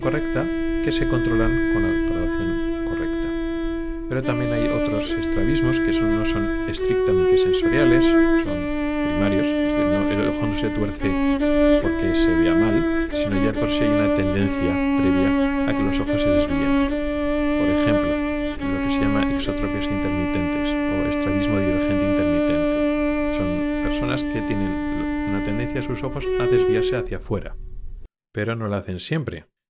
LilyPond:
\new Staff \with { instrumentName = "viola" } { \time 4/4 \tempo 4 = 71 e'1~ | e'4 d'4 e'2 | fis'4 e'4 d'2~ | d'4 cis'8 d'8 e'4. d'16 cis'16 |
d'4 cis'2 d'8 cis'8 | d'2 cis'4 d'4~ | d'1~ | d'2. fis'4 | }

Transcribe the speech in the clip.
correcta, que se controlan con la graduación correcta. Pero también hay otros estrabismos que no son estrictamente sensoriales, son primarios, es decir, no, el ojo no se tuerce porque se vea mal, sino ya por si hay una tendencia previa a que los ojos se desvíen. Por ejemplo, lo que se llama exotropias intermitentes o estrabismo divergente intermitente. Son personas que tienen una tendencia a sus ojos a desviarse hacia afuera, pero no lo hacen siempre.